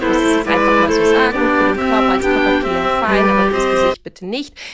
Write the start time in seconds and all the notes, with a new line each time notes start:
0.00 B3 E4 A4 C5
0.24 A3
0.44 G#3 E4 B4 D5
0.88 A3 A4 C5
1.30 B3 D4 G4 D5
1.75 C4 E5
2.21 B3 D4 G5
2.61 C4 E5
3.05 G3 G4 B4 D5
3.51 C4 C5 D#5